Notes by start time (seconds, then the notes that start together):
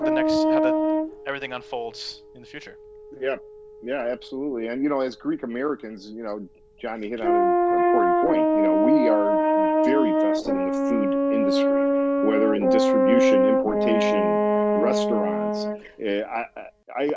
0.00 D#4
1.07 G#4
7.22 F4
8.27 D#4
10.45 C#4
12.61 C4
13.66 G#3